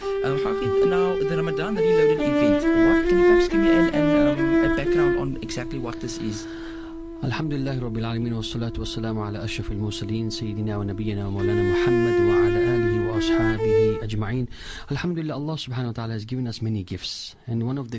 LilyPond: \new Staff \with { instrumentName = "viola" } { \time 4/4 \tempo 4 = 137 g'1 | a'4 d'4 e'4 f'4 | e'4 d'4 e'4 f'4 | e'1~ |
e'1~ | e'1~ | e'2 f'2~ | f'2 e'4 a'4 | }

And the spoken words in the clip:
Um, Hafid, now the Ramadan Reloaded event, what can you perhaps give me an, an um, a background on exactly what this is? الحمد لله رب العالمين والصلاة والسلام على أشرف المرسلين سيدنا ونبينا ومولانا محمد وعلى آله وأصحابه أجمعين الحمد لله Allah subhanahu wa ta'ala has given us many gifts and one of the